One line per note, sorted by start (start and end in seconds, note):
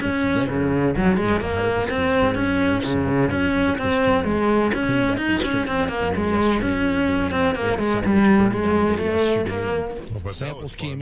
0.00 0.47 C#4
0.48 0.95 C#3
0.96 1.16 F#3
1.16 1.40 G#3
1.40 1.87 A#3
1.89 2.34 C4
2.34 2.82 C#4
2.83 3.30 C#3
3.30 3.77 C#4
3.78 4.24 C4
4.24 4.71 G#3
4.74 5.17 C#4
5.17 5.41 D#4
5.44 5.67 C#4
5.67 5.88 C4
5.88 6.12 A#3
6.16 6.61 G#3
6.61 7.31 C#4
7.31 7.55 C4
7.55 7.78 A#3
7.78 8.02 G#3
8.05 8.51 G3
8.51 8.97 G#3
8.97 9.45 A3
9.48 9.96 A#3